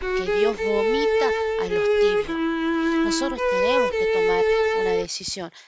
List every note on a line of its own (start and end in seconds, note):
0.01 0.25 F#4
0.25 0.53 G#4
0.57 1.68 A4
1.68 2.25 G#4
2.27 3.36 E4
3.36 3.91 B4
3.91 5.03 A4